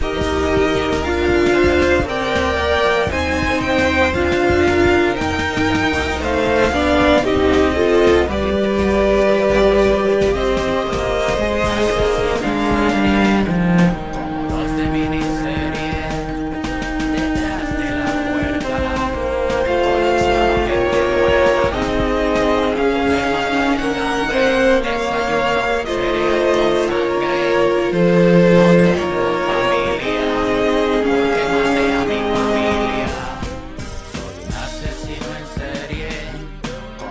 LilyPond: <<
  \new Staff \with { instrumentName = "violin" } { \time 4/4 \tempo 4 = 58 dis''4 f''4 g''4 gis''8 g''8 | f''4 g''4 f''4 dis''4 | d''2 dis''2 | f''4 g''2.~ |
g''2. f''4 | cis''4 dis''4 f''4 fis''4 | f''4 dis''4 cis''4 c''4 | cis''4 dis''4 f''4 dis''4 | }
  \new Staff \with { instrumentName = "violin" } { \time 4/4 ais'4. c''8 d''4 c''4~ | c''8 ais'4. c''8 d''8 g'8 a'8 | b'2 c''2 | ais'1~ |
ais'2 c''2 | ais'4 gis'2 ais'8 c''8 | cis''4 c''4 ais'4 a'4 | ais'4 gis'2. | }
  \new Staff \with { instrumentName = "viola" } { \time 4/4 g'4 f'4 ais'4 dis'4 | f'4 dis'4. d'8 dis'8 f'8 | g'2. gis'4 | d'4 dis'2.~ |
dis'2. f'4~ | f'4 dis'4 cis'4. c'8 | ais4 f'2.~ | f'4 dis'4 cis'4 c'4 | }
  \new Staff \with { instrumentName = "cello" } { \time 4/4 dis'4 d'4 c'8 ais8 c'4 | d'4 dis'4 a8 b8 c'4 | g2 c'8 ais8 gis8 ais8 | gis8 g8 f8 dis2~ dis8 |
dis'4 d'4 c'8 ais8 a4 | ais4 c'4 cis'4 ais4~ | ais4 a4 ais4 f4 | ais4 c'4 cis'4 gis4 | }
>>